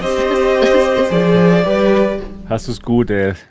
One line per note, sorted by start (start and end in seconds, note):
0.00 1.09 C4
0.00 1.09 G4
0.00 1.64 C5
0.00 1.09 D#5
1.09 1.64 F3
1.09 1.63 G#4
1.09 2.20 D5
1.64 2.20 G3
1.64 2.19 G4
1.64 2.18 B4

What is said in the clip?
Was ist, ist, ist es? Hast du es gut, ey,